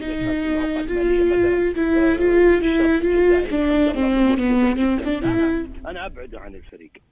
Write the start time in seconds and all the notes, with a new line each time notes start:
0.00 D#4
0.87 F4
1.75 E4
2.18 F4
2.61 E4
3.01 F4
3.51 D4
3.94 C4
4.37 B3
4.76 C4
5.04 D4
5.21 E4